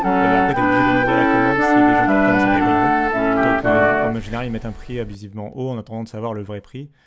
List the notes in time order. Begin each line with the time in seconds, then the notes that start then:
0.00 F#3 C#4 A4 F#5
0.52 B3 D4 B4 G5
1.03 C#4 E4 A4
1.56 D4 F#5
2.06 G3 B4 E5
2.33 F#5
2.46 G5
2.58 A3 A4 F#5
3.11 A2 C#4 E5
3.35 G4
3.61 D3 A3 F#4 D5